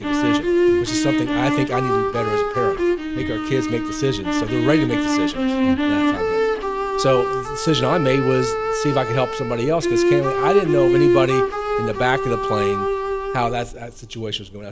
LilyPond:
\new Staff \with { instrumentName = "viola" } { \time 4/4 \tempo 4 = 141 d'4 f'4 dis'4 d'4 | g'4 gis'4 g'8 f'8 dis'4~ | dis'2 d'8 dis'4 d'8~ | d'8 c'4 d'4 a'4 g'8~ |
g'4. a'2~ a'8~ | a'2. f'4 | g'4 f'4. g'8 gis'4 | g'1 | }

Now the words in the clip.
a decision, mm-hmm. which is something I think I need to do better as a parent. Make our kids make decisions so they're ready to make decisions mm-hmm. when that time hits. So the decision I made was see if I could help somebody else because candidly I didn't know of anybody in the back of the plane how that, that situation was going.